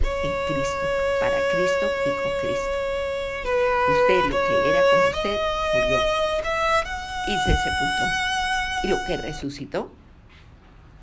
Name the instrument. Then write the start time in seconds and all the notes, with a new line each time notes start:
violin
0.03 C#5
3.44 B4
4.31 C#5
5.13 D#5
6.44 E5
6.85 F#5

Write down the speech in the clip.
en Cristo, para Cristo y con Cristo. Usted lo que era como usted murió y se sepultó. Y lo que resucitó